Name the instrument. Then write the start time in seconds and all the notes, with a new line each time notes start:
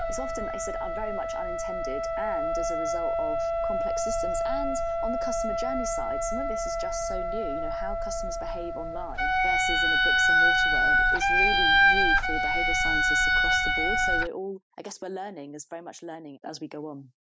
oboe
0.00 E5
9.17 F#5
11.20 G5
12.22 F#5